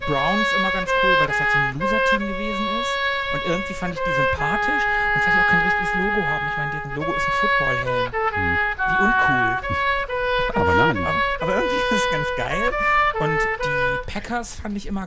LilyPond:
\new Staff \with { instrumentName = "oboe" } { \time 4/4 \tempo 4 = 137 cis''2 c''4 gis'4 | c''4 cis''2.~ | cis''4 c''4 gis'2~ | gis'1 |
cis''2 b'8 a'8 gis'4 | fis'2 cis''4 b'4 | ais'4 cis''4 b'2~ | b'8 cis''8 d''4 a'4 b'4 | }